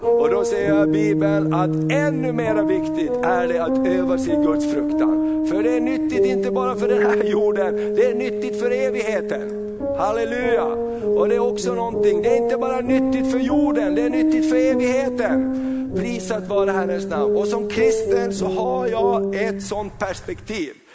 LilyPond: \new Staff \with { instrumentName = "tuba" } { \time 4/4 \tempo 4 = 98 ais4 dis2. | dis'4 b4 c'4 d'4 | dis'2 g4 gis4~ | gis1 |
cis'4 ais4 gis4 fis8 gis8 | ais4 c'4 d'4 dis'4 | b4 c'4 fis4 g4 | gis4 a8 g8 fis4 g4 | }